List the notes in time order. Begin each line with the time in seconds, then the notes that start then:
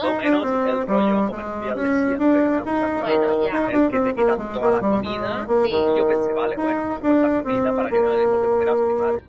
0.02 D#4
0.23 D4
0.42 C4
0.87 G3
1.30 G#3
1.74 C#4
2.18 D4
2.65 D#4
3.05 D#3
3.52 D#4
3.72 D4
3.91 C4
4.16 A#3
4.37 G#3
4.61 A#3
4.81 G3
5.03 G#3
5.47 A#3
5.70 D#3
6.56 D#4
7.02 D4
7.44 C4
7.90 A#3